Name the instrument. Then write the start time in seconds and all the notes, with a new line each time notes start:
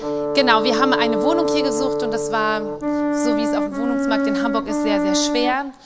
bassoon
0.00 D3
2.80 D4
3.70 C#4
4.66 D4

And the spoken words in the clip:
genau, wir haben eine Wohnung hier gesucht und das war so wie es auf dem Wohnungsmarkt in Hamburg ist, sehr, sehr schwer.